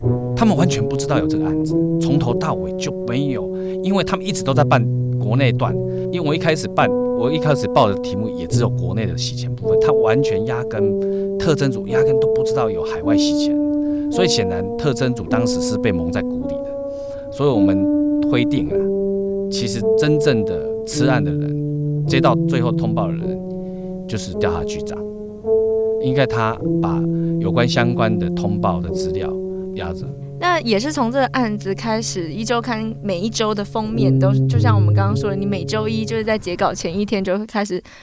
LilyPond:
\new Staff \with { instrumentName = "tuba" } { \time 4/4 \tempo 4 = 53 b,8 cis8 dis8 e8 fis2 | b,4 fis4 b4. b,8~ | b,8 a4 g4 a4 d'8~ | d'8 ais4 b4 cis'4 d'8~ |
d'8 g4 a4 d4 e8~ | e8 fis4 gis4 a4 e8~ | e8 f4 fis4 cis4.~ | cis2 c8 gis,8 cis4 | }